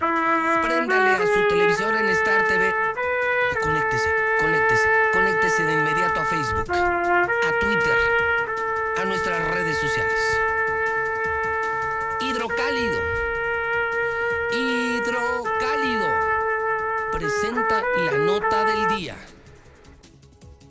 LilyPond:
\new Staff \with { instrumentName = "trumpet" } { \time 4/4 \tempo 4 = 101 e'4. fis'8 gis'4 a'4~ | a'4 b'4 a'2~ | a'2.~ a'16 f'8.~ | f'16 ais'2 a'4.~ a'16~ |
a'1~ | a'4 ais'2.~ | ais'2 a'2~ | a'4 gis'8 a'8 b'8 gis'8 a'4 | }